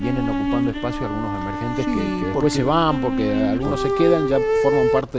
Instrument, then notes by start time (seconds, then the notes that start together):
viola
0.00 C#4
0.73 D4
2.87 C4
3.61 G4
4.31 A4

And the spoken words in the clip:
vienen ocupando espacio algunos emergentes que, después se van porque algunos se quedan, ya forman parte